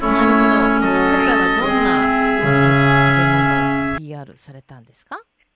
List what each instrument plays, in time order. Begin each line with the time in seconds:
0.00 double bass A3, clarinet C#4, oboe E4 C#5
0.80 double bass F#3, oboe A4 D#5
1.64 double bass G#3, clarinet C4, oboe G#4
2.00 oboe E5
2.41 double bass C#3, clarinet C#4